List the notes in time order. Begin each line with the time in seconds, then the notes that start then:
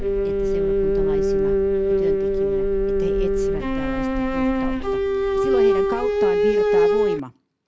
0.00 G3
3.61 C4
4.82 G4
5.97 G#4